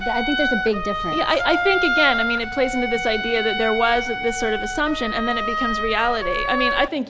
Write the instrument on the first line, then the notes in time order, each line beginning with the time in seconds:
oboe
0.00 F#5
0.72 D#5
1.38 F5
2.40 F#5
4.85 D#5
6.20 C#5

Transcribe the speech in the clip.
th- I think there's a big difference. Yeah, I, I think again, I mean, it plays into this idea that there was this sort of assumption, and then it becomes reality. I mean, I think